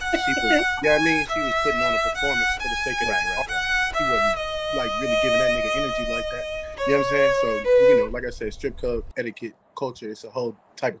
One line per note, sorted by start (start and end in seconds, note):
0.00 0.83 F#5
0.83 1.27 G#5
1.28 2.14 E5
2.14 2.58 F#5
2.59 3.47 G#5
3.48 3.92 F#5
3.93 4.35 E5
4.35 6.76 D#5
6.77 7.64 C#5
7.64 8.08 B4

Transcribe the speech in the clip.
She was, you know what I mean? She was putting on a performance for the sake of Right, that. right, right. She wasn't like really giving that nigga energy like that. You know what I'm saying? So, you know, like I said, strip club etiquette, culture, it's a whole type of